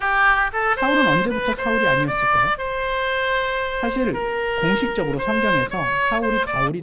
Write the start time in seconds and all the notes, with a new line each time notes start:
0.00 G4
0.52 A4
0.76 C5
1.30 B4
1.57 C5
2.07 D5
2.57 C5
4.13 A#4
5.17 C5
5.69 C#5
6.21 C5
6.46 D5